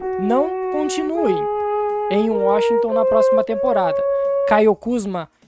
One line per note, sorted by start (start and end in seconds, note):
0.00 1.14 F#4
1.14 2.30 G#4
2.30 2.88 A#4
2.88 3.46 C5
3.48 4.62 C#5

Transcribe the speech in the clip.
não continuem em Washington na próxima temporada. Kyle Kuzma